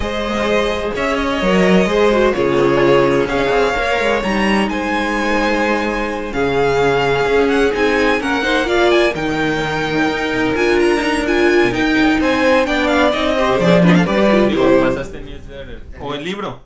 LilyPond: <<
  \new Staff \with { instrumentName = "violin" } { \time 4/4 \tempo 4 = 128 dis''2 e''8 dis''4.~ | dis''4 cis''2 f''4~ | f''4 ais''4 gis''2~ | gis''4. f''2~ f''8 |
fis''8 gis''4 fis''4 f''8 gis''8 g''8~ | g''2~ g''8 gis''8 ais''4 | gis''4 g''4 gis''4 g''8 f''8 | dis''4 d''8 dis''16 f''16 d''4 c''4 | }
  \new Staff \with { instrumentName = "violin" } { \time 4/4 c''2 cis''2 | c''4 gis'2 cis''4~ | cis''2 c''2~ | c''4. gis'2~ gis'8~ |
gis'4. ais'8 c''8 d''4 ais'8~ | ais'1~ | ais'2 c''4 d''4~ | d''8 c''4 b'16 a'16 b'4 g'4 | }
  \new Staff \with { instrumentName = "viola" } { \time 4/4 gis'2. ais'4 | gis'8 fis'8 f'2 gis'4 | ais'4 dis'2.~ | dis'4. cis'2~ cis'8~ |
cis'8 dis'4 cis'8 dis'8 f'4 dis'8~ | dis'2~ dis'8 f'4 dis'8 | f'4 dis'2 d'4 | dis'8 g'8 gis'8 d'8 g'8 f'8 e'4 | }
  \new Staff \with { instrumentName = "cello" } { \time 4/4 gis2 cis'4 fis4 | gis4 cis2 cis'8 c'8 | ais8 gis8 g4 gis2~ | gis4. cis2 cis'8~ |
cis'8 c'4 ais2 dis8~ | dis4. dis'4 d'4.~ | d'4 dis'4 c'4 b4 | c'4 f4 g4 c4 | }
>>